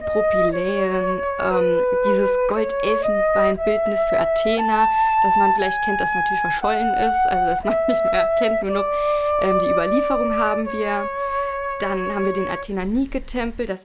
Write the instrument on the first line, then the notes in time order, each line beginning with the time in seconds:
flute
0.00 D#5
0.51 C#5
1.50 B4
2.55 C#5
3.02 D#5
3.56 E5
4.57 A5
5.57 G#5
6.60 F#5
7.62 E5
8.67 D5
10.64 C#5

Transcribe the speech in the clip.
Propyläen, ähm, dieses Goldelfenbeinbildnis für Athena, das man vielleicht kennt, das natürlich verschollen ist, also das man nicht mehr kennt, nur noch ähm, die Überlieferung haben wir. Dann haben wir den Athena-Nike-Tempel, das